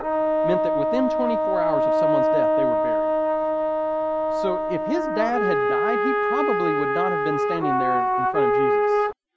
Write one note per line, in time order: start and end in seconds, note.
0.00 5.32 D#4
5.32 7.60 G#4
7.61 8.33 F#4
8.33 9.09 G#4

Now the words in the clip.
meant that within 24 hours of someone's death, they were buried. So if his dad had died, he probably would not have been standing there in front of Jesus.